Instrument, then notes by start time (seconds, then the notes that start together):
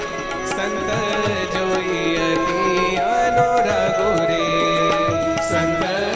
flute
0.00 C#5
2.19 C5
2.94 F5
3.66 E5
4.38 D5
5.11 E5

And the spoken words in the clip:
સંત જોઈ અતિ અનુરાગો રે સંત